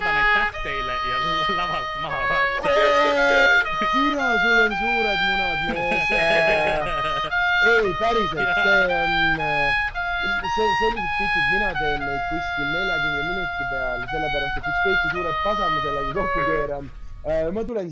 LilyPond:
\new Staff \with { instrumentName = "oboe" } { \time 4/4 \tempo 4 = 115 gis'4 dis''2. | cis''4 dis''4 f''4 dis''4 | f''4 g''2 gis''4~ | gis''4 dis''4 f''4 dis''4 |
f''4 g''4 gis''4 f''4 | ais''4 gis''4. fis''8 f''4~ | f''2. fis''4 | f''4 dis''2 cis''4 | }